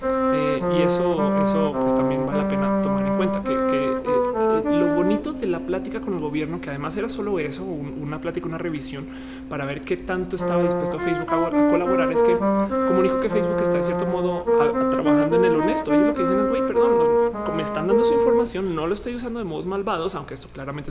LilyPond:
\new Staff \with { instrumentName = "bassoon" } { \time 4/4 \tempo 4 = 104 c'4 f4 g4 c4 | g2 c'4 b8 a8 | d'4 c'2.~ | c'1~ |
c'2 f4 f'8 e'8 | d'8 c'8 ais8 g8 c'4 f4~ | f4 ais8 c'8 d'8 ais8 dis'8 d'8 | c'4 ais4 gis4 ais4 | }